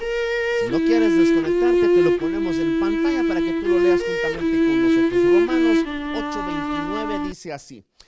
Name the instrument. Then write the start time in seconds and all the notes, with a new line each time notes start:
viola
0.00 A#4
0.70 E4
1.45 F4
2.20 E4
3.64 F4
3.99 A#4
4.40 E4
5.11 F4
5.48 E4
5.85 D4